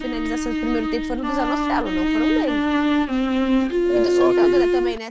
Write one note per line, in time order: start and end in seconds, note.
0.00 1.23 D#4
1.23 1.84 D4
1.85 2.47 D#4
2.47 3.07 D4
3.07 3.69 C4
3.69 4.93 F4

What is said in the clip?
finalizações do primeiro tempo foram do Zanocelo, não foram dele. É, e do Soteldo, né, também, né?